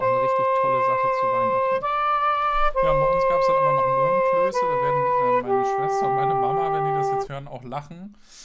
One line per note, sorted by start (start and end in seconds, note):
0.00 1.81 C5
1.81 2.71 D5
2.74 4.52 C5
4.52 5.43 B4
5.43 7.25 G4